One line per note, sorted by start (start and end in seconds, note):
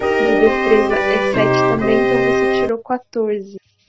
0.00 0.22 D#4
0.00 1.33 G4
0.00 0.44 A#4
0.00 0.89 D#5
0.24 0.46 D4
0.45 0.91 C4
0.45 0.90 C5
0.89 1.34 G3
0.89 1.35 B4
0.89 1.32 D5
1.32 1.79 C3
1.32 1.78 D#4
1.32 1.78 G4
1.32 1.77 C5
1.78 2.69 C4
1.78 2.69 G4
1.78 2.69 C5
1.78 2.69 D#5